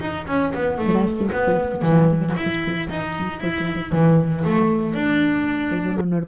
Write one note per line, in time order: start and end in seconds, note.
0.00 0.26 D#4
0.26 0.52 C#4
0.54 0.77 B3
0.77 1.29 A3
1.32 1.82 B3
1.82 2.34 E3
2.36 2.88 E4
2.89 3.40 D#4
3.40 3.91 E4
3.91 4.43 E3
4.44 4.94 A3
4.94 5.98 D4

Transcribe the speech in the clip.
Gracias por escuchar, gracias por estar aquí, por crear esta comunidad. Es un honor